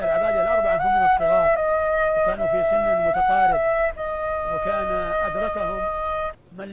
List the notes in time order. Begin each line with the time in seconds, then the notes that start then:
0.00 E5
0.79 F#5
1.18 E5
1.55 D#5
2.37 E5
3.13 F#5
3.52 E5
3.95 D#5